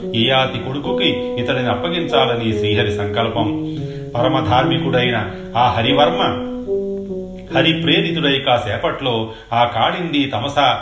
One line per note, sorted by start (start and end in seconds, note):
0.00 0.83 F#3
0.84 2.09 B3
2.09 2.49 A#3
2.49 3.32 G#3
3.35 3.75 D#3
3.75 4.16 C#3
4.16 4.58 D#3
4.60 5.00 E3
5.00 5.83 F#3
5.86 6.66 B3
6.66 7.07 G3
7.08 7.49 F#3
7.50 8.33 E3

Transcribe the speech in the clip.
ఏయాతి కొడుకుకి ఇతడిని అప్పగించాలని శ్రీహరి సంకల్పం. పరమధార్మికుడైన ఆ హరివర్మ హరి ప్రేరితుడై కాసేపట్లో ఆ కాళింది తమస